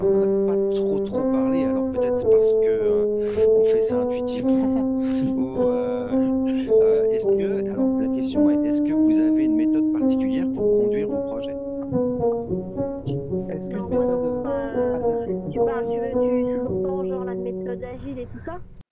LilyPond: \new Staff \with { instrumentName = "tuba" } { \time 4/4 \tempo 4 = 108 g2 c'4. b8 | a4 gis4 a4 b4 | c'2 b4 c'4 | a4 g4 c'4 d'4 |
dis'2 c'4 gis4 | cis'4. b8 ais8 fis8 cis'8 cis8 | fis4 b4 cis'8 b8 ais8 fis8 | ais4 b4 fis2 | }